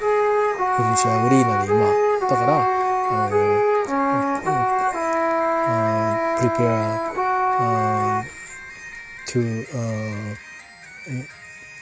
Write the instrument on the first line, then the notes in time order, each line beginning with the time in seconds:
trombone
0.00 G#4
0.58 F#4
1.67 G#4
2.21 F#4
3.30 G#4
3.87 C#4
4.45 F#4
4.94 E4
7.15 F#4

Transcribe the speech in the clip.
ウンチアグリーなりまあだから あの、uh, prepare uh, to